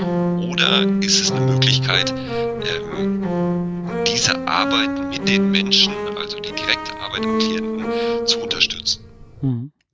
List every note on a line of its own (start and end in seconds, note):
0.00 0.64 F3
0.64 1.29 G3
1.29 1.94 C3
1.96 2.26 C4
2.26 2.58 A#3
2.58 2.91 G#3
2.94 3.23 G3
3.23 3.89 F3
3.90 4.21 A#3
4.21 4.54 C4
4.54 5.19 C#4
5.20 5.85 G3
5.85 6.50 G#3
6.50 7.15 D#4
7.17 7.82 A3
7.83 8.48 A#3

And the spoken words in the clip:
Oder ist es eine Möglichkeit, ähm, diese Arbeit mit den Menschen, also die direkte Arbeit am Klienten, zu unterstützen? Mhm.